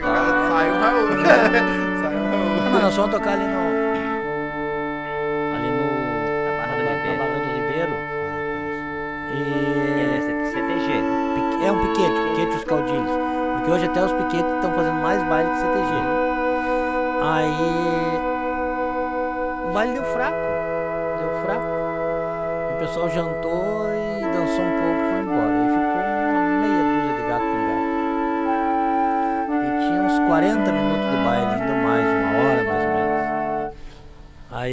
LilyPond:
<<
  \new Staff \with { instrumentName = "flute" } { \time 4/4 \tempo 4 = 57 d''2 e''2 | fis''1~ | fis''2 a''2 | fis''1~ |
fis''2. e''4~ | e''1 | fis''4 a''2 g''4 | fis''4 e''2 fis''4 | }
  \new Staff \with { instrumentName = "oboe" } { \time 4/4 fis'8 g'8 a'4 b'4 a'4~ | a'1~ | a'2. cis''4 | b'1~ |
b'1~ | b'2. a'4~ | a'1~ | a'4 b'4 a'2 | }
  \new Staff \with { instrumentName = "clarinet" } { \time 4/4 d'2. cis'4 | d'1~ | d'2 e'2 | dis'1~ |
dis'2. gis'4~ | gis'2. e'4 | d'2 e'2 | d'4. cis'16 b16 cis'4 a4 | }
  \new Staff \with { instrumentName = "bassoon" } { \time 4/4 b4 fis4 g4 a4 | d1~ | d4 d'4 cis'4 a4 | b1~ |
b2. e4~ | e2. cis'4 | d'2 cis'2 | d'4 g4 a4 d4 | }
>>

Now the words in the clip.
então, cara é, sai um. Raul. sai um Raul. Ah, mas nós fomos tocar ali no. Ali no. Na Barra do ba- Ribeiro. Na Barra do Ribeiro. Ah, eu conheço muito. É E. C- CTG. É um piquete, Piquete. piquete os caudilhos. Porque hoje até os piquetes estão fazendo mais baile que CTG. Uhum. Aí. O baile deu fraco. Deu fraco. E o pessoal jantou e dançou um pouco e foi embora. Aí ficou uma meia dúzia de gato pingado. E tinha uns 40 minutos de baile, ainda mais, uma hora mais ou menos. Aí